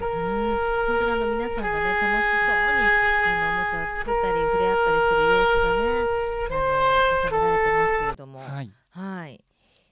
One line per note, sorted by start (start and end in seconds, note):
0.00 1.61 A#4
1.61 4.04 G#4
4.06 6.49 A#4
6.49 7.30 C5
7.31 8.12 A4